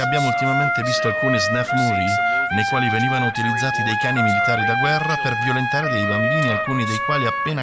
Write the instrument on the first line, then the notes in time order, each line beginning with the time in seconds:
trumpet
0.00 F5
0.81 D#5
1.67 F5
2.49 G5
3.33 G#5
4.16 F5
4.58 G5
4.99 G#5
5.83 D#5
6.65 C#5